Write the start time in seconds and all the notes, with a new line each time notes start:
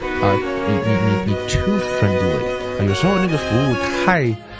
0.00 B3 D#4 F#4 B4
0.40 A#3 C#4 C#5
0.65 G#4
0.83 F#3 F#4 A#4
1.27 B3 B4 D#5
2.85 A#3 C#5 F#5
3.27 C4 D#5 G#5
3.70 C#4 F4 C#5
3.91 B4